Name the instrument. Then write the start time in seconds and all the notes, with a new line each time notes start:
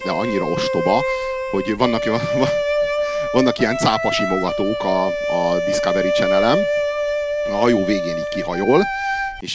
violin
0.00 C5
1.79 D5
3.57 E5
4.47 D5
8.52 G5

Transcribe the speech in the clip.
de annyira ostoba, hogy vannak, vannak ilyen cápasimogatók a, a Discovery channel a hajó végén így kihajol, és